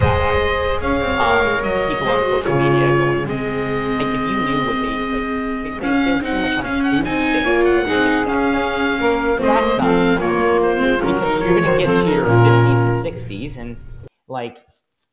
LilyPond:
<<
  \new Staff \with { instrumentName = "oboe" } { \time 4/4 \tempo 4 = 147 dis''2 f''2 | dis''2 cis''2 | dis''1~ | dis''2~ dis''16 f''4 fis''8.~ |
fis''16 f''8 fis''8 gis''4. fis''4~ fis''16~ | fis''16 f''2~ f''8. dis''4 | f''4 cis''4 c''4 ais'4 | cis''4 c''8 ais'2~ ais'8 | }
  \new Staff \with { instrumentName = "saxophone" } { \time 4/4 c''2 cis''2~ | cis''4 c''4 gis'2~ | gis'1~ | gis'1~ |
gis'2~ gis'16 cis''4 gis'8.~ | gis'2 ais'4 c''4 | a'4 f'2~ f'8 ais'8~ | ais'8 c''8 a'4 f'2 | }
  \new Staff \with { instrumentName = "viola" } { \time 4/4 gis'2. ais'4~ | ais'4 gis'8 fis'8 f'2 | c'1~ | c'2~ c'16 cis'4 dis'8.~ |
dis'16 cis'4 dis'4 f'4 dis'8.~ | dis'16 cis'2~ cis'8. c'8 ais8 | c'4 ais4. c'8 cis'8 dis'8 | f'8 fis'8 c'8 dis'8 cis'2 | }
  \new Staff \with { instrumentName = "double bass" } { \time 4/4 gis2 cis'8 c'8 ais8 gis8 | fis4 gis4 cis2 | gis1~ | gis2~ gis16 cis'4 c'8.~ |
c'16 cis'4 c'4 ais4 c'8.~ | c'16 cis'4.~ cis'16 ais4 a4 | f4 ais4. gis8 fis4 | f8 dis8 f4 ais,2 | }
>>